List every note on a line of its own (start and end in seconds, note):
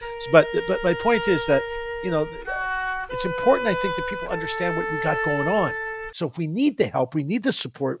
0.01 2.45 A#4
2.45 3.06 F#4
3.09 4.29 B4
4.29 6.13 A4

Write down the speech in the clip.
So, but but my point is that you know, it's important. I think that people understand what we got going on. So if we need the help, we need the support.